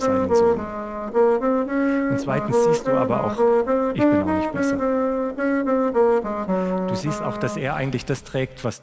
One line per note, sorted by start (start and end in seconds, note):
0.00 0.28 C4
0.28 0.55 A#3
0.55 1.12 G#3
1.12 1.39 A#3
1.39 1.65 C4
1.65 2.22 C#4
2.28 2.49 G#3
2.49 2.78 A#3
2.84 3.08 C4
3.08 3.36 G#3
3.36 3.64 A#3
3.65 3.94 C4
3.98 4.25 D4
4.25 4.53 D#4
4.53 4.77 C#4
4.77 5.34 C4
5.36 5.64 C#4
5.64 5.93 C4
5.93 6.21 A#3
6.23 6.46 G#3
6.46 7.03 F#3
7.04 7.61 G#3